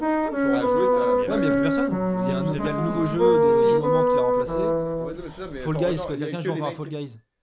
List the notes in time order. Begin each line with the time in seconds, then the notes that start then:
0.00 D#4
0.31 C#4
0.60 B3
1.28 C#4
1.90 F#3
2.58 G#3
3.17 A#3
3.81 B3
4.46 E3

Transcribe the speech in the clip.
Ouais, faut relancer jouer, ça, ça- mais ça- y Ouais, a mais il n'y a plus personne. Il y a, un, plus il y a le nouveau jeu de- Si, si. du moment qu'il a remplacé. Ouais, non, mais ça, mais. Fall Guys, Honor, il y a quelqu'un que joue les encore à Fall Guys.